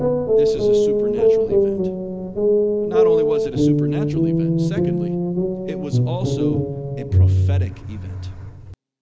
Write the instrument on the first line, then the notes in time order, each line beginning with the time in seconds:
tuba
0.00 B3
0.27 A3
0.57 G#3
1.17 A3
1.50 G3
1.77 F#3
2.35 G#3
2.92 A3
3.55 D3
4.13 E3
4.76 F3
5.35 F#3
5.91 B2
6.22 C#3
6.36 D3
6.52 C#3
7.10 F#2